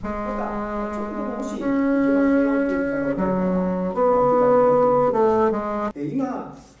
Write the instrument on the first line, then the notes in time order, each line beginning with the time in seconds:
bassoon
0.03 G#3
1.58 C#4
3.17 F#3
3.94 B3
5.12 A3
5.51 G#3